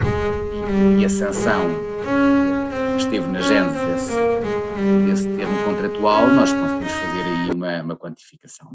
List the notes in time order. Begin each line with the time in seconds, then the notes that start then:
0.02 G#3
0.67 G3
1.39 G#3
2.04 C#4
2.70 C4
3.39 C#4
3.74 C4
4.08 A#3
4.43 G#3
4.75 G3
5.44 G#3
6.13 C#4
6.82 D#4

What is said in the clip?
eh, e, e a sanção que esteve na gênese desse, desse termo contratual, nós conseguimos fazer aí uma, uma quantificação.